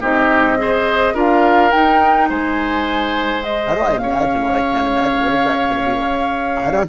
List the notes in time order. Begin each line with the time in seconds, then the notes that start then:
0.00 C4 D#4 G4 D#5
0.57 G#4 C5
1.13 D4 F4 A#4 F5
1.71 D#4 G5
2.29 G#3 C5 G#5
3.40 G#4 D#5
3.97 C#4 C#5 F5